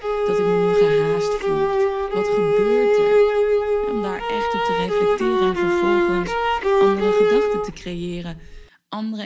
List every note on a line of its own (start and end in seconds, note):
0.00 1.40 G#4
1.41 2.10 G4
2.10 4.19 G#4
4.19 4.88 A#4
4.88 5.19 G#4
5.19 5.54 F#4
5.54 6.24 F4
6.26 6.61 A#4
6.63 6.98 G4
6.99 7.69 G#4